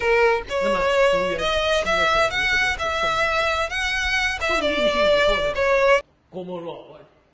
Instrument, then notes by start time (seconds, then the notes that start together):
violin
0.00 A#4
0.49 C#5
1.38 D#5
1.85 E5
2.30 F#5
2.78 E5
3.69 F#5
4.40 E5
4.61 D5
5.55 C#5